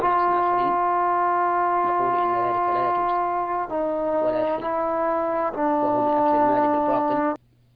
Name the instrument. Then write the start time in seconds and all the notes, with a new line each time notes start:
trombone
0.00 F4
3.69 D#4
4.60 E4
5.53 D4